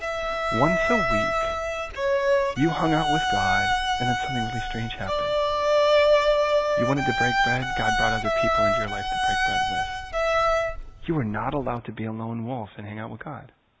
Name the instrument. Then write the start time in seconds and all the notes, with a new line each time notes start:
violin
0.00 E5
1.95 C#5
2.55 F#5
5.07 D5
6.95 G5
7.61 F#5
8.24 E5
8.87 F#5
10.12 E5